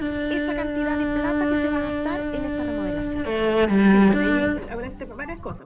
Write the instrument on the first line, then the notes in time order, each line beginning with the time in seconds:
cello
0.00 D4
3.25 A3
3.68 G3
4.12 D4